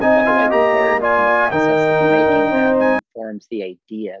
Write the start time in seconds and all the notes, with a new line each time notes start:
0.00 C4 D#4 D#5 G#5
0.25 F4
0.49 A#3 G4 A#5
1.00 F4 D5 G#5
1.50 D#3 D#4 A#4 G5
2.00 D#4
2.26 D4
2.51 C4 C5
2.79 G#5